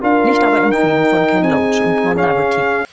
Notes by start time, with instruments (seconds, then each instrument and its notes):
0.00 tuba D4, trombone F4, horn A#4, trumpet F5
0.71 trombone D#4, tuba D#4, trumpet G5
1.42 tuba C4, horn G#4, trumpet G#5
2.14 tuba C#4, trombone C#4, trumpet F5